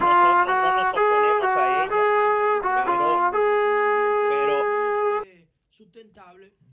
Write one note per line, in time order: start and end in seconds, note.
0.00 0.47 F4
0.47 0.94 F#4
0.95 1.42 G#4
1.42 1.89 F#4
1.90 2.61 G#4
2.62 2.86 F#4
2.86 3.32 F4
3.32 5.23 G#4